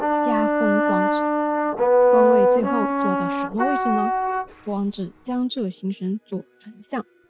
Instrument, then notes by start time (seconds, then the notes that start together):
trombone
0.00 D4
1.78 B3
2.62 C#4
3.59 F#4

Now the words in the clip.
加封官职。官位最后做到什么位置呢？官至江浙行省左丞相，